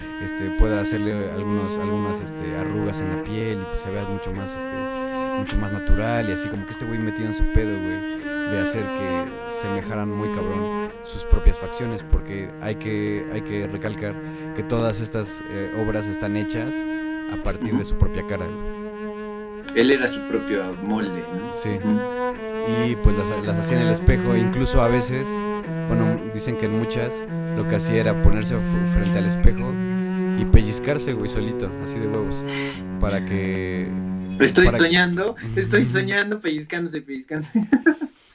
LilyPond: \new Staff \with { instrumentName = "cello" } { \time 4/4 \tempo 4 = 55 dis'4 gis4 dis4 ais4 | c'4 d'4 dis'4. d'8 | c'8 ais8 gis4 ais4 dis4~ | dis2 dis'2 |
gis2 cis'4 ais4 | b8 a8 gis8 e8 fis8 b8 gis8 e8 | a4 e4 f4 fis4 | b,4 cis4 fis,2 | }